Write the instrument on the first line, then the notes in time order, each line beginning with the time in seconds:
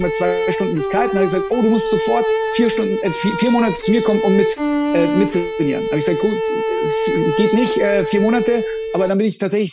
violin
0.00 A4
0.77 G4
1.51 A4
3.03 A#4
3.81 A4
4.56 D4
5.31 A4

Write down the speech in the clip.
mal zwei Stunden Skype, und dann habe ich gesagt, oh, du musst sofort vier Stunden, äh, vier, vier Monate zu mir kommen und mit äh, mittrainieren. Habe ich gesagt, gut, äh, geht nicht äh, vier Monate, aber dann bin ich tatsächlich